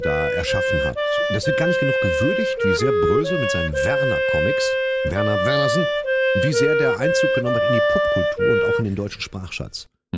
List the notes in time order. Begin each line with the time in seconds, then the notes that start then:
0.00 B4
0.45 C5
0.95 D5
1.42 C5
2.57 A#4
2.78 G#4
3.23 C#5
3.73 C5
5.14 D5
6.04 C5
6.51 A#4
6.99 C5
7.43 D5
8.37 A#4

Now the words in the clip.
da erschaffen hat. Das wird gar nicht genug gewürdigt, wie sehr Brösel mit seinen Werner-Comics, Werner Wernersen, wie sehr der Einzug genommen hat in die Popkultur und auch in den deutschen Sprachschatz.